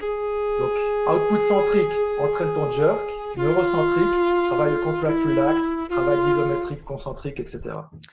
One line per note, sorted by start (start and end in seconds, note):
0.00 3.36 G#4
3.36 5.05 F4
5.06 5.89 E4
5.89 6.73 F4